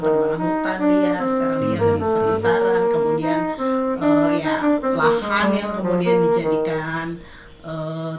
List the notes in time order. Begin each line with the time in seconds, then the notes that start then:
0.00 D#3
0.37 D#4
0.78 D4
1.17 C4
1.78 A#3
1.99 A3
2.41 A#3
3.20 D#4
3.57 C4
4.00 D4
4.43 D#4
4.60 D4
4.81 C4
5.00 A#3
5.20 G#3
5.40 G3
5.61 G#3
5.82 F3
6.04 A#3
6.41 D#3